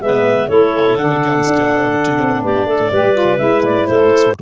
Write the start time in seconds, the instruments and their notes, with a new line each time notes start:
0.00 tuba G#3, saxophone B3, clarinet B4 E5
0.48 tuba A3, saxophone E4, clarinet A4 C#5
0.96 tuba D3, saxophone D4, clarinet F#5
1.46 tuba D4
2.18 tuba C4
2.42 tuba B3, clarinet G4 D5
2.65 tuba A3, clarinet A4
2.91 tuba G3, saxophone G4, clarinet B4
3.13 saxophone F4
3.37 tuba G#3, saxophone E4, clarinet E5
3.64 clarinet D5
3.86 tuba A3, clarinet A4 C5